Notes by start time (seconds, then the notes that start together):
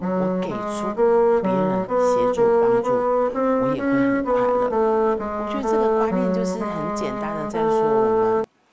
0.00 F#3
0.48 G#3
0.95 A#3
1.41 F#3
1.87 B3
2.35 A#3
2.83 B3
3.33 C4
3.77 C#4
4.24 B3
4.70 A3
5.18 G#3
5.61 A3
6.09 F#3
6.59 G#3
7.52 A3